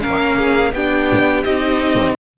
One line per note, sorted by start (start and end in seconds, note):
0.00 0.72 A#3
0.00 0.71 C#4
0.00 0.37 A#4
0.00 0.72 F5
0.37 0.73 G#4
0.72 1.44 B3
0.72 1.45 D4
0.72 2.15 G4
0.72 1.43 G5
1.43 2.15 C4
1.43 2.15 D#4
1.43 2.14 D#5